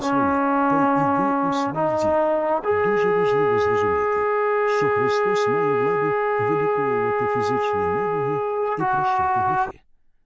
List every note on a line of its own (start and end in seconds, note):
0.00 1.74 C#4
1.74 2.62 D#4
2.64 8.79 G#4
8.79 9.67 F#4